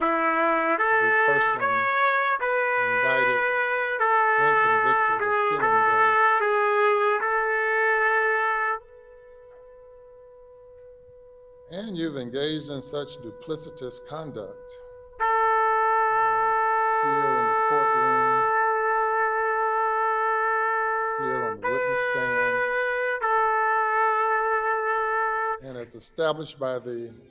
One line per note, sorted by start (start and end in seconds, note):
0.00 0.78 E4
0.78 1.58 A4
1.59 2.39 C#5
2.40 3.99 B4
3.99 5.19 A4
5.20 5.60 G#4
5.60 6.40 A4
6.40 7.20 G#4
7.20 8.79 A4
8.79 15.19 B4
15.19 21.59 A4
21.62 23.21 B4
23.21 25.61 A4